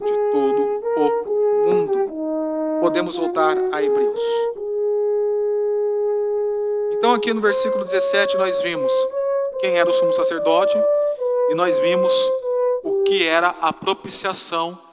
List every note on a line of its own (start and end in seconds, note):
0.00 0.82 G#4
0.82 1.24 A#4
1.25 1.86 G#4
1.86 2.07 G4
2.07 3.11 D#4
3.12 3.32 F4
3.32 3.74 F#4
3.74 4.13 G#4
4.13 4.54 A#4
4.56 7.45 G#4
7.45 7.86 C5
7.86 8.68 C#5
8.72 9.10 C5
9.10 9.51 C#5
9.52 10.35 C5
10.36 11.18 D5
11.18 11.59 B4
11.59 12.41 C5
12.41 12.83 B4
12.84 13.25 G4